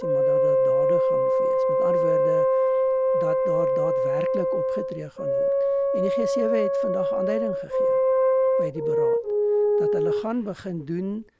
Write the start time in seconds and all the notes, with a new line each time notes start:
0.00 C5
5.16 C#5
7.69 C5
8.75 A#4
9.23 G#4